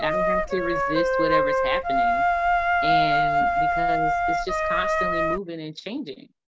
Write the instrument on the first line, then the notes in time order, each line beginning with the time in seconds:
flute
0.00 D#5
0.49 C#5
0.94 C5
1.82 F5
4.47 D#5